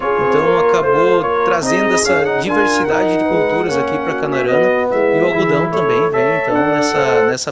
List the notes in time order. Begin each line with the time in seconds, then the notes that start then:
0.00 C#4 F4 G#4 C#5
0.21 C4
0.42 A#3 A#4
0.81 A3 C5
1.21 A#3 A#4 C#5
1.61 C4 D#4 G#4 D#5
2.04 C#4 F5
2.24 D#4 F#5
2.44 D4 F4 A#4 G#5
2.84 D#4 F#5
3.23 B4
3.30 G#3
3.64 A#3 C#4 C#5
4.07 F#4
4.31 E5
4.47 B3 D#5
4.90 G#3 E4 E5
5.29 E3 E4 G#4
5.70 A3 A4 C#5
6.12 A4 C#5 E5
6.48 D4 D5 F#5
6.93 A3 C5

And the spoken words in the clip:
Então acabou trazendo essa diversidade de culturas aqui para Canarana e o algodão também vem então nessa, nessa